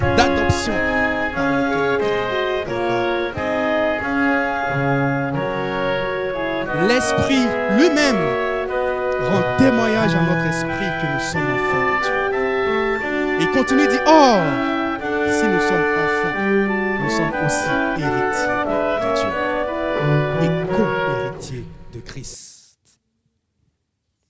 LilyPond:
<<
  \new Staff \with { instrumentName = "clarinet" } { \time 4/4 \tempo 4 = 90 cis''4 gis''4 f''4 dis''4 | cis''4 dis''4 f''2 | cis''2 dis''4 e''4~ | e''4 dis''2 gis''4 |
g''4 a''4 g''8 a''4.~ | a''8 g''2 fis''4.~ | fis''8 g''8 a''4 g''4 fis''4 | e''4 d''2 cis''4 | }
  \new Staff \with { instrumentName = "oboe" } { \time 4/4 gis'2~ gis'8 cis''8 c''4 | ais'4 gis'2. | ais'4. gis'8 fis'4 gis'4 | cis''4 b'2.~ |
b'4 d''4. e''4 d''8~ | d''4. e''4 d''4.~ | d''4. cis''8 b'4 a'8. d''16 | b'8 cis''4 b'4. ais'4 | }
  \new Staff \with { instrumentName = "horn" } { \time 4/4 f'4 dis'4 cis'8 gis'4 fis'8 | f'4 dis'4 cis'2~ | cis'4 fis'8 e'8 dis'8 cis'8 b4 | fis'2. e'4~ |
e'4 fis'4 g'4. fis'8~ | fis'8 g'8 fis'8 e'4 a'4.~ | a'8 g'8 fis'8 e'8 d'8 e'8 fis'8 d'8~ | d'8 cis'8 d'8 e'8 fis'2 | }
  \new Staff \with { instrumentName = "double bass" } { \time 4/4 cis'4 c'4 cis'4 gis4 | ais4 c'4 cis'4 cis4 | fis2 b8 ais8 gis4 | ais4 b4 b,4 e4 |
e'4 d'8 c'8 b8 c'8 a8 d'8~ | d'8 b4 cis'4 d'4.~ | d'8 g4 a8 b8 cis'8 d'8 b8 | gis8 ais8 b4 d8 e8 fis4 | }
>>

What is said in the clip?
d'adoption par lequel nous crions Abba, Père. L'esprit lui-même rend témoignage à notre esprit que nous sommes enfants de Dieu. Et il continue, dit, Or, si nous sommes enfants, nous sommes aussi héritiers de Dieu et co-héritiers de Christ.